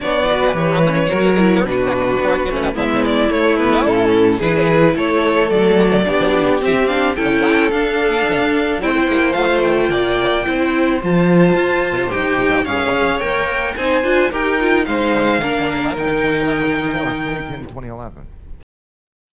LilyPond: <<
  \new Staff \with { instrumentName = "violin" } { \time 4/4 \tempo 4 = 109 d''4 cis''2 b'4~ | b'4 e''8 d''8 cis''8 b'8 a'4 | b'4 cis''4 d''2 | e''8 f''8 g''4 f''2 |
g''4 f''8 g''2~ g''8 | a''2 g''4 f''4 | g''4 gis''4 g''4 f''4~ | f''4 g''2. | }
  \new Staff \with { instrumentName = "violin" } { \time 4/4 cis''8 b'4. ais'4 fis'4~ | fis'4 e'2. | gis'4 a'2 g'4~ | g'4 a'2. |
c''2 d''4 c''4~ | c''2. cis''4~ | cis''4 c''4 ais'4 c''4 | ais'1 | }
  \new Staff \with { instrumentName = "viola" } { \time 4/4 d'8 fis'8 g'8 cis'8 fis'8 e'8 d'4~ | d'8 cis'8 b4 a8 b8 cis'4 | e'2 a4 d'4 | c'8 d'8 e'4 d'2 |
e'4 f'2 e'4 | f'2 g'4 gis'4 | ais'4 dis'8 f'8 g'8 f'8 dis'4 | d'4 dis'2. | }
  \new Staff \with { instrumentName = "cello" } { \time 4/4 b4 e4 fis4 b,4 | b8 a8 gis4 a4 a,4 | e4 a4 fis4 b4 | c'4 cis'4 d'2 |
c'8 ais8 a4 ais4 c'4 | f4 f'4 dis'4 cis'4 | ais4 c'8 d'8 dis'4 gis4 | ais4 dis2. | }
>>